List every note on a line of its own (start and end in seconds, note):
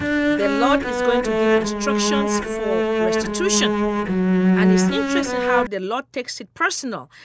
0.00 0.39 D4
0.39 0.80 C#4
0.83 1.23 B3
1.23 1.61 A3
1.61 2.43 G#3
2.43 3.24 A3
3.25 4.06 G#3
4.08 4.89 F#3
4.89 5.25 C#4
5.25 5.66 B3